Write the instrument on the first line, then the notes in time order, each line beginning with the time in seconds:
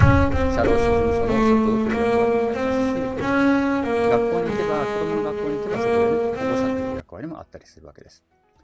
double bass
0.00 C#4
0.32 C4
0.66 A#3
1.27 A3
1.92 A#3
2.54 C4
3.20 C#4
3.83 A#3
4.48 G#3
5.74 A#3
6.35 C4